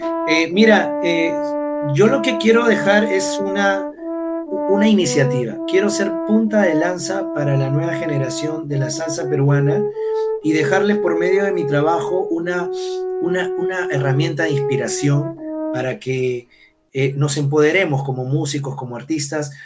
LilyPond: \new Staff \with { instrumentName = "horn" } { \time 4/4 \tempo 4 = 121 e'4 d'2. | e'4 d'2. | e'4 d'4 b4 e'4~ | e'4 dis'4 e'2~ |
e'4. dis'8 e'8 fis'8 gis'4 | a'4 gis'2.~ | gis'4 fis'2.~ | fis'4 gis'4 fis'8 e'8 dis'4 | }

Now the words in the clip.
Eh, mira, eh, yo lo que quiero dejar es una, una iniciativa. Quiero ser punta de lanza para la nueva generación de la salsa peruana y dejarles por medio de mi trabajo una, una, una herramienta de inspiración para que eh, nos empoderemos como músicos, como artistas